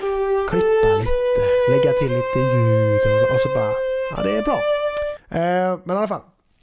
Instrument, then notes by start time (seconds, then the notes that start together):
violin
0.00 G4
0.50 A4
1.04 B4
2.08 C5
4.16 D5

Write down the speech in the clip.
klippa lite. Lägga till lite ljud och så, och så bara... Ja, det är bra. Men i alla fall.